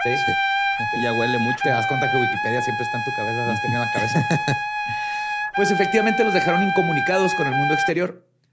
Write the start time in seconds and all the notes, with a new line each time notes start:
0.00 G5
0.77 G#5
1.59 G5
2.34 G#5
5.53 G5
7.11 G#5
7.51 G5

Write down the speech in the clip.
Sí. Sí. Ya, ya huele mucho. Te das cuenta que Wikipedia siempre está en tu cabeza, lo has tenido en la cabeza. pues efectivamente los dejaron incomunicados con el mundo exterior.